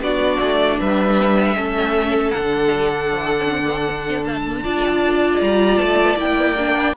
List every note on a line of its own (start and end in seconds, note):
0.00 0.38 B3
0.00 1.56 D4
0.00 0.79 F#4
0.00 0.79 D5
0.40 0.79 A3
0.79 1.56 G3
0.79 1.56 B4
0.79 2.31 E5
1.56 2.33 A3
1.56 2.33 C#4
1.56 4.63 A4
2.31 4.64 D3
2.31 4.63 D4
2.31 4.23 F#5
4.24 5.40 A5
4.63 5.41 D4
4.63 6.17 F4
4.63 6.93 D5
5.41 5.80 G3
5.41 5.77 A#5
5.77 6.16 A3
5.77 6.16 A5
6.16 6.92 A#3
6.16 6.55 E4
6.16 6.93 G5
6.58 6.93 D4